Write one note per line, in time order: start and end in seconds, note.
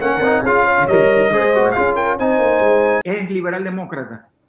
0.00 0.20 A#3
0.00 0.22 C#4
0.00 0.43 A#4
0.00 0.43 F#5
0.20 0.41 C4
0.20 0.45 D#4
0.43 0.86 C#4
0.43 0.89 F4
0.43 0.64 G#4
0.43 0.87 F5
0.65 1.30 C#5
0.87 1.29 G3
0.87 1.32 A#4
0.87 1.71 D#5
1.29 1.73 G#3
1.29 1.55 G#4
1.29 1.75 C5
1.55 1.75 F#4
1.71 2.19 F4
1.71 1.95 G#4
1.71 1.93 F5
1.77 2.19 C#4
1.95 2.16 A#4
1.95 2.17 G5
2.18 2.39 C4
2.18 3.01 D#4
2.18 3.01 C5
2.18 3.01 G#5
2.39 2.60 A#3
2.60 3.01 G#3